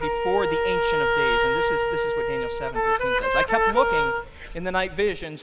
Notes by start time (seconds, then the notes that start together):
0.00 A#4
2.74 A4
2.99 B4
3.22 C5
3.48 A4
3.74 A#4